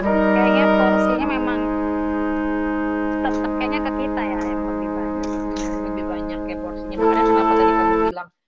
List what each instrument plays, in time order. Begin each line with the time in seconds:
0.00 bassoon G3, oboe A#4, flute D#5
0.07 clarinet D#4
1.16 bassoon G#3, oboe G#4, flute C5
6.96 bassoon A3, clarinet E4, oboe A4